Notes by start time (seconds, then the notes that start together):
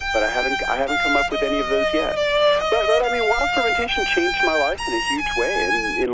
0.00 G5
0.87 F5
1.31 D#5
2.16 D5
2.59 D#5
3.03 F5
3.87 G5
4.78 A#5
5.18 G#5